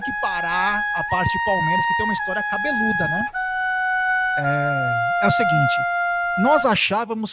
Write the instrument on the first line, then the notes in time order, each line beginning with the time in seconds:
clarinet
0.00 G#5
1.09 A#5
2.18 G#5
3.33 F#5
4.42 F5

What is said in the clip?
que parar a parte Palmeiras, que tem uma história cabeluda, né? É, é o seguinte: nós achávamos